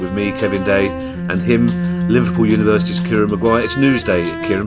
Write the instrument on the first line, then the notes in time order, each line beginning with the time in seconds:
cello
0.00 C4
1.14 F3
3.45 F4
4.01 E4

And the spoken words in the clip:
with me, Kevin Day, and him, Liverpool University's Kieran Maguire. It's Newsday, Kieran,